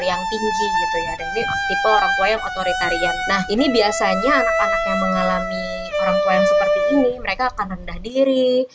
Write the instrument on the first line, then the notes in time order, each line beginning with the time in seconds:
violin
0.00 A5
1.18 G5
2.37 F#5
3.58 E5
5.91 D5